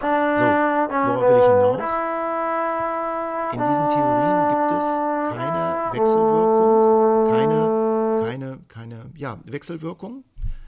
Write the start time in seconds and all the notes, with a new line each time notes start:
0.01 D4
0.89 C#4
1.19 B3
1.79 E4
3.57 D4
5.36 E4
5.94 A3